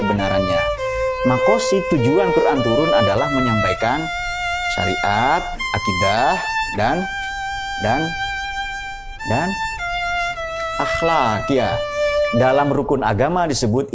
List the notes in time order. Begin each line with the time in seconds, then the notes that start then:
0.00 A#4
0.18 D5
0.77 C5
1.96 A#4
2.55 D5
3.17 E5
3.77 F5
5.58 C6
6.16 A5
6.79 G5
9.18 A5
9.78 F5
10.35 E5
11.56 D5